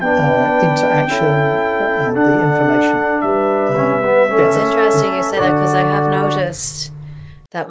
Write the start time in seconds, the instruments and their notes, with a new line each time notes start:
0.00 tuba B3, trombone D4, horn B4, trumpet G5
1.07 tuba C#4, trombone E4, horn A4
2.13 trombone D4, tuba D4, trumpet F#5
3.21 tuba G3, horn B4, trumpet E5
3.75 trombone C#4
4.04 trombone B3
4.29 tuba A3, trombone C#4, horn A4
5.36 tuba D3, trombone F#4, trumpet D5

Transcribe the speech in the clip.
uh, interaction and the information. Um, yeah, That's, interesting you say that because I have noticed that